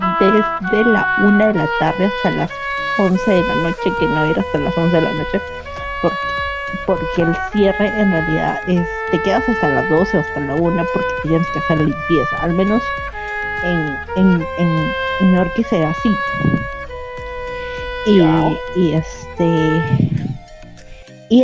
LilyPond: \new Staff \with { instrumentName = "oboe" } { \time 4/4 \tempo 4 = 96 e'4 fis'4. ais'8 b'4 | cis''4 b'4 ais'4 b'4~ | b'4 cis''2 b'8 fis'8 | gis'2 a'2~ |
a'4 b'4 cis''4 d''4 | cis''4 gis'4. ais'8 c''4~ | c''4 cis''2 b'4~ | b'2. a'4 | }